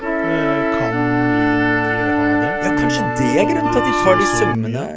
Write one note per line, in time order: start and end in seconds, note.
0.00 0.91 C#4
0.00 0.92 E4
0.00 3.64 A4
0.00 0.91 E5
0.91 4.55 D4
0.91 3.64 D4
0.91 2.73 F#5
2.74 4.09 A5
3.64 4.55 F4
3.64 4.55 D5
4.09 4.55 G#5